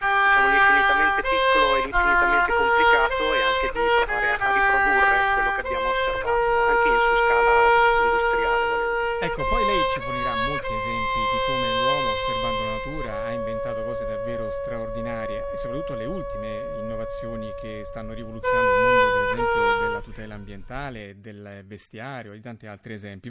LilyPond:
\new Staff \with { instrumentName = "oboe" } { \time 4/4 \tempo 4 = 96 g'2 c''4 f'4 | ais'4 c''4 ais'8 gis'8 g'4~ | g'4 c''4 ais'2~ | ais'2. c''4 |
cis''4 c''2.~ | c''4 cis''2.~ | cis''1~ | cis''4. b'4. ais'4 | }